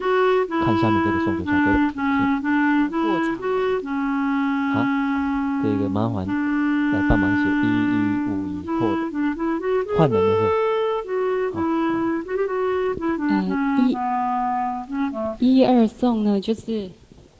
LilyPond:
\new Staff \with { instrumentName = "clarinet" } { \time 4/4 \tempo 4 = 125 fis'4 e'2 d'4 | cis'4 d'4 e'4 fis'4 | cis'1~ | cis'4 d'2.~ |
d'2 e'4 d'8 e'8 | fis'8 gis'8 a'2 fis'4 | e'4. fis'16 g'16 fis'4 e'8 d'8 | cis'4 b2 cis'8 a8 | }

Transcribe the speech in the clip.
看下面这个颂就晓得了，请。过场了，好，这个麻烦来帮忙写一一五以后的换人的是，好好。呃，一一二颂呢，就是